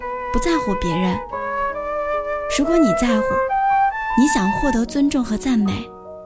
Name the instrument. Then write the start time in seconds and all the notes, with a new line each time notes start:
flute
0.00 B4
1.30 C#5
1.73 D5
2.62 E5
3.06 C5
3.48 G5
3.91 A5